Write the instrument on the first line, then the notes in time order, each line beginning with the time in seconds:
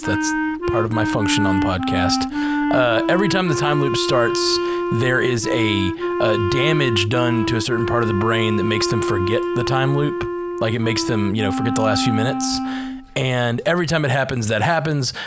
clarinet
0.00 D#4
0.59 F4
0.89 D#4
1.16 D4
1.74 C4
2.30 D4
2.85 E4
3.42 F4
5.39 E4
5.97 F4
7.08 E4
7.67 F4
10.78 E4
11.33 C4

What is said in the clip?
that's part of my function on the podcast. Uh, every time the time loop starts, there is a, a damage done to a certain part of the brain that makes them forget the time loop. Like it makes them, you know, forget the last few minutes. And every time it happens, that happens.